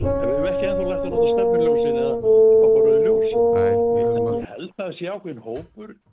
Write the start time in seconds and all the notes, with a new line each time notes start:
0.03 C#4
1.11 A#3
2.22 A3
3.32 A#3